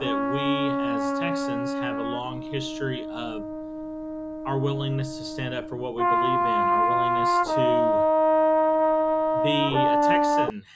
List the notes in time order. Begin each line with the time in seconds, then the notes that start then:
0.00 C#4
2.22 D#4
5.97 F4
7.47 D#4
9.73 D4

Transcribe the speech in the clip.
that we as Texans have a long history of our willingness to stand up for what we believe in, our willingness to be a Texan